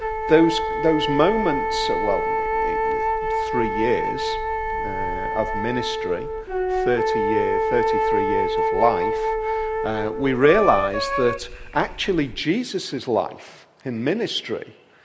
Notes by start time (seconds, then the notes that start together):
0.00 A4
6.47 F#4
6.96 A4
10.41 D5
10.92 C#5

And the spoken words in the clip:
those, those moments, uh, well, three years uh, of ministry, 30 year, 33 years of life, uh, we realize that actually Jesus' life in ministry,